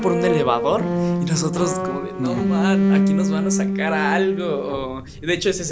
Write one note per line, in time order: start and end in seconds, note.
0.00 0.78 A#3
0.78 1.55 F3
1.58 2.36 F#3
2.36 4.70 G3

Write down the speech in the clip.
por un elevador y nosotros como de, no, No. man, aquí nos van a sacar a algo. De hecho ese es